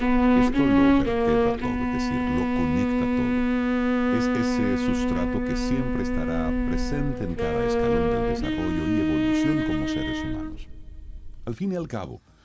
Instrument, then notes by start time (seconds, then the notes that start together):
viola
0.00 B3
0.53 C#4
1.05 A#3
1.60 B3
7.37 A#3
8.42 D#4